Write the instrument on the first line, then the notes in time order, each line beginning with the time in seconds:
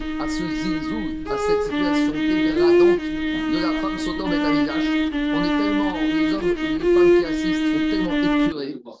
viola
0.00 D#4
1.26 G#4
1.70 D4
2.13 D#4
2.55 F4
2.97 D#4
4.24 D4
4.68 D#4
5.11 D4
5.94 D#4
6.41 F4
6.56 D#4
6.82 F4
7.23 D#4
8.09 D4